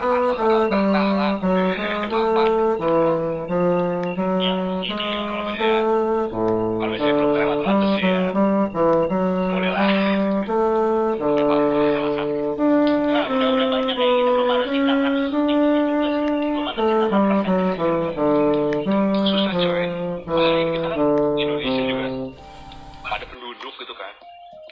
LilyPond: \new Staff \with { instrumentName = "bassoon" } { \time 4/4 \tempo 4 = 86 b8 a8 g4 fis8 gis8 a4 | e4 f4 fis4 gis4 | a4 a,4 d4 g8 fis8 | g8 e8 fis4 g4 a4 |
d2 d'4 c'4 | b4 cis'4 d'2 | a8 g8 fis8 e8 d4 g4 | f4 e4 d4 c4 | }